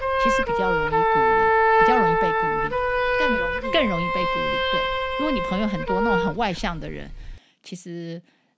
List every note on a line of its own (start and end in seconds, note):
0.00 0.45 C5
0.46 0.90 A#4
0.90 2.70 A4
2.70 3.61 B4
3.62 5.86 C5
5.86 6.32 A#4